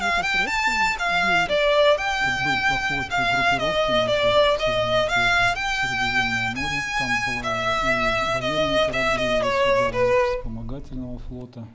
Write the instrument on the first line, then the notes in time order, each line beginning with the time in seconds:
violin
0.00 F5
0.22 G5
0.46 A5
0.98 F5
1.48 D5
1.97 G5
3.10 F5
3.58 D#5
4.07 D5
4.59 D#5
5.08 F5
5.55 G5
6.55 G#5
7.43 E5
8.40 D#5
8.93 E5
9.17 D#5
9.42 C#5
9.92 B4